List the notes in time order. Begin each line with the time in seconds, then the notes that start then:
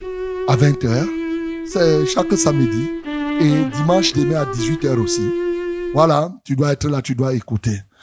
0.01 F#4
0.88 E4
1.71 F#4
2.15 E4
3.04 D4
3.47 C4
3.71 D4
3.89 E4
4.14 F4
4.37 G4
4.58 E4
4.79 F4